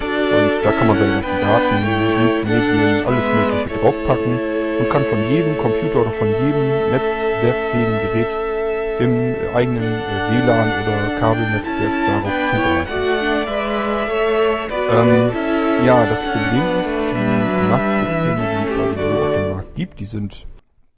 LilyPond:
<<
  \new Staff \with { instrumentName = "violin" } { \time 4/4 \tempo 4 = 98 d''4 e''8 fis''8 g''2 | fis''4 e''8. d''16 cis''2~ | cis''2 e''2~ | e''1 |
fis''2~ fis''8 g''8 a''4 | g''4 fis''4 e''2 | d''4 e''4 fis''2 | e''2. d''4 | }
  \new Staff \with { instrumentName = "violin" } { \time 4/4 a'2 b'4 cis''4 | a'4 b'4 a'2~ | a'1~ | a'1~ |
a'1 | b'8 cis''8 d''2 cis''4 | b'4 a'2 b'4~ | b'2 a'8 g'8 fis'4 | }
  \new Staff \with { instrumentName = "viola" } { \time 4/4 fis'4 e'4 d'4 e'4 | d'4 b4 e'2~ | e'2 cis'2~ | cis'1 |
d'2. e'4 | d'8 e'8 fis'8 d'8 b'4 a'4 | fis'4 e'4 d'2~ | d'2 cis'4 a4 | }
  \new Staff \with { instrumentName = "cello" } { \time 4/4 d'4 cis'4 b4 a4 | d'4 gis4 a2~ | a1~ | a1 |
d'2. cis'4 | b4 a4 gis4 a4 | b4 cis'4 d'8 cis'8 b8 a8 | g8 fis8 g8 e8 a4 d4 | }
>>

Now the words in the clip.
Und da kann man seine ganzen Daten, Musik, Medien, alles Mögliche draufpacken und kann von jedem Computer oder von jedem netzwerkfähigen Gerät im eigenen äh, WLAN oder Kabelnetzwerk darauf zugreifen. Ähm, ja, das Problem ist, die NAS-Systeme, die es also so auf dem Markt gibt, die sind,